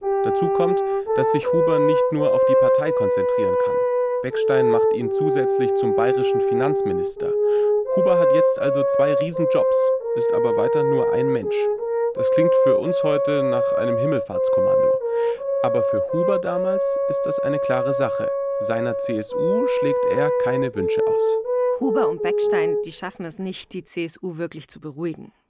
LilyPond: \new Staff \with { instrumentName = "horn" } { \time 4/4 \tempo 4 = 84 g'4. a'8 b'4 c''4 | b'2 a'4 g'4~ | g'2 gis'4 c''4 | cis''4 c''4 ais'2 |
gis'8 ais'8 c''4 cis''2 | c''4 ais'8 cis''4 c''8 cis''4~ | cis''2. b'4~ | b'4 a'4 b'8 a'8 gis'4 | }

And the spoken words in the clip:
Dazu kommt, dass sich Huber nicht nur auf die Partei konzentrieren kann. Beckstein macht ihn zusätzlich zum bayerischen Finanzminister. Huber hat jetzt also zwei Riesenjobs, ist aber weiter nur ein Mensch. Das klingt für uns heute nach einem Himmelfahrtskommando. Aber für Huber damals ist das eine klare Sache. Seiner CSU schlägt er keine Wünsche aus. Huber und Beckstein, die schaffen es nicht, die CSU wirklich zu beruhigen.